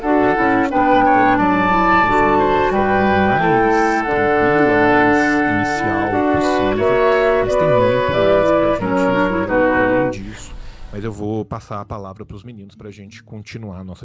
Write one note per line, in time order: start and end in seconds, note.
0.00 0.35 D4
0.00 0.34 F#4
0.00 0.68 A4
0.00 0.67 F#5
0.34 0.71 C#4
0.34 0.68 E4
0.69 1.38 B3
0.69 1.69 D4
0.69 1.04 B4
0.69 1.36 G5
1.05 1.37 C#5
1.36 2.05 F#3
1.36 2.38 D5
1.36 2.71 A5
1.69 2.02 E4
2.05 2.70 D3
2.05 3.39 F#4
2.38 2.72 C5
2.70 3.37 G3
2.70 3.41 B4
2.70 4.02 G5
3.38 4.05 A3
3.38 4.06 E4
3.38 6.41 A4
4.02 6.08 D3
4.02 5.75 D4
4.02 6.72 F#5
5.75 6.08 E4
6.10 6.78 D4
6.10 8.12 F#4
6.41 6.75 B4
6.76 7.45 A#3
6.76 7.43 C#5
6.76 7.45 E5
7.46 8.10 B3
7.46 8.79 B4
7.46 7.79 D5
7.79 8.12 C#5
8.10 8.77 E3
8.10 8.43 G4
8.10 8.80 D5
8.43 8.77 E4
8.79 9.46 F#3
8.79 9.12 C#4
8.79 9.47 A#4
8.79 9.47 C#5
9.12 9.29 D4
9.29 9.45 E4
9.45 10.14 B2
9.45 10.12 D#4
9.45 10.15 F#4
9.45 10.15 B4